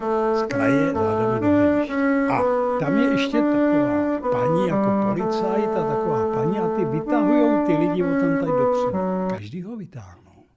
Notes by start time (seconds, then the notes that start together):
0.00 A3
0.49 C#4
0.93 A3
1.40 D4
1.87 C#4
2.35 B3
2.81 C#4
3.31 D4
4.21 B3
4.69 G3
5.17 A3
7.04 D4
7.98 C#4
8.44 B3
8.91 F#3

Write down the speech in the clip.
Z kraje zádama do hlediště. A tam je ještě taková paní jako policajt a taková paní a ty vytahují ty lidi o tam tady dopředu. A každý ho vytáhnou.